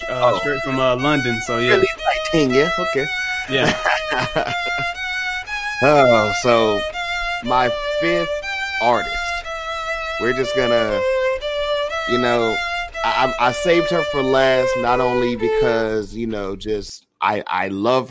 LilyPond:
\new Staff \with { instrumentName = "violin" } { \time 4/4 \tempo 4 = 121 e''2 fis''4 e''4 | dis''4 e''4 fis''4 dis''4~ | dis''4 f''4 fis''4 gis''4 | f''4 dis''4 f''4 d''4~ |
d''4 g''4 f''4 e''4~ | e''4 d''4 c''4 d''4 | e''4 f''4 e''4 d''4~ | d''4 c''4 b'4 a'4 | }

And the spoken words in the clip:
Uh Oh. straight from uh London. So yeah. really exciting, yeah. Okay. Yeah. oh, so my fifth artist. We're just gonna, you know, I, I'm- saved her for last, not only because you know, just I I love